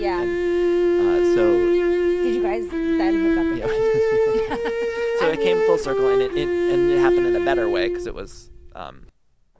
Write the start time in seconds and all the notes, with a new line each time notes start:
0.00 F4
2.71 E4
3.61 A4
4.48 A#4
5.35 A4
5.85 G4
6.30 F4